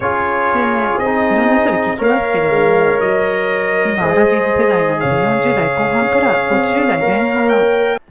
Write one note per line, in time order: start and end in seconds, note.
0.00 0.96 C#4
0.00 1.01 F4
0.00 1.97 G#4
0.00 0.98 C#5
0.96 1.96 C4
0.96 1.98 D#5
1.05 1.97 D#4
1.97 2.49 A#3
1.97 3.97 A#4
1.97 3.97 C#5
1.97 3.00 F5
2.49 2.99 G#3
3.00 4.00 F#3
3.00 5.00 D#5
4.00 5.01 G#3
4.00 6.99 G#4
4.00 5.00 C5
5.00 6.00 C#3
5.00 7.98 C#5
5.00 7.49 F5
6.00 6.50 C#4
6.50 7.00 C4
6.99 7.98 A#3
6.99 7.98 A#4
7.49 7.98 G5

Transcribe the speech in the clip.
でいろんな人で聞きますけれども 今アラフィフ世代なので40代後半から50代前半